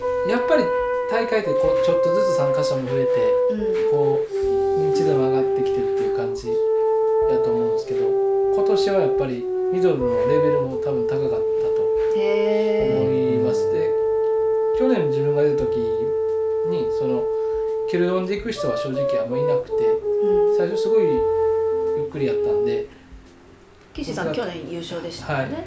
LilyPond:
\new Staff \with { instrumentName = "horn" } { \time 4/4 \tempo 4 = 84 b'2 c''2 | b'4 a'4 g'2~ | g'4 a'2 g'4~ | g'4 fis'4 b'4 a'4~ |
a'1~ | a'1~ | a'2 d''8 cis''8 b'8 a'8 | gis'4 a'2 gis'4 | }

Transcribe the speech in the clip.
やっぱり大会ってこうちょっとずつ参加者も増えてうん。こう認知度も上がってきてっていう感じやと思うんですけど今年はやっぱりミドルのレベルも多分高かったとへ思え。います。で去年自分が出た時にそのキル読んでいく人は正直あんまりいなくてうん。最初すごいゆっくりやったんで、岸さん去年優勝でしたはいよね。